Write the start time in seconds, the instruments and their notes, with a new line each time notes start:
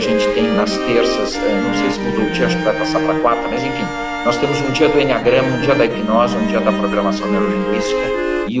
0.00 cello G#3, viola D#4, violin G#4 C5
0.35 cello A#3, violin D5
0.65 cello C4, violin G4 D#5
1.32 cello A#3, viola D4, violin A#4 F5
1.65 cello G#3
1.96 cello G3, viola D#4, violin G5
2.29 cello F3
2.64 cello D#3
3.27 cello A#3, viola D4, violin F5
5.24 cello D#3, viola D#4, violin G5
5.59 viola D4
5.89 cello G3, viola D#4, violin D#5
7.18 cello G#3, violin G#4 C5
7.52 cello A#3
7.85 cello C4
8.13 cello D4, viola F4